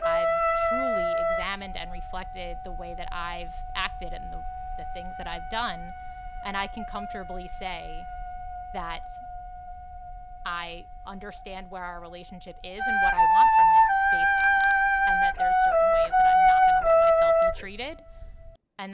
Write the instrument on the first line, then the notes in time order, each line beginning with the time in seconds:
flute
0.00 E5
1.44 F#5
12.77 G5
13.16 A5
13.88 G5
15.37 F#5
15.71 E5
16.09 F#5
16.82 E5